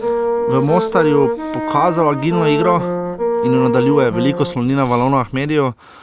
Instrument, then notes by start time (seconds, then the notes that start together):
bassoon
0.00 A#3
0.66 A3
0.91 A#3
1.36 D#4
2.29 A3
2.76 F3
3.17 A#3
4.09 F3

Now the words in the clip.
v Mostarju pokazal agilno igro in jo nadaljuje veliko slonina v Alonu Ahmediju.